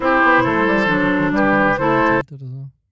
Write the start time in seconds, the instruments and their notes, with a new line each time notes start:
0.00 bassoon C4, clarinet E4, oboe G4, flute C5
0.22 bassoon B3
0.43 bassoon A3, oboe A4
0.67 bassoon G3
0.86 bassoon F#3, clarinet D4
1.31 bassoon G3, oboe G4, flute B4
1.77 bassoon A3, clarinet E4, oboe A4, flute C5